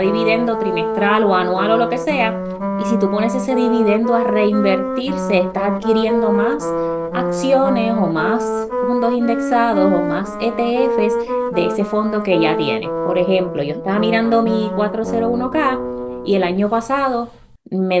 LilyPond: \new Staff \with { instrumentName = "bassoon" } { \time 4/4 \tempo 4 = 116 e4 a2 e4 | fis4 g4.~ g16 a4 b16~ | b8. c'4 fis4 g8 a8 ais16~ | ais8. e4 f4 g4 a16~ |
a8. b4 cis'4 d'4 gis16~ | gis8. ais4 b8 a8 gis4 a16~ | a8. e2~ e16 f8 cis8 | fis4 fis,4 b,2 | }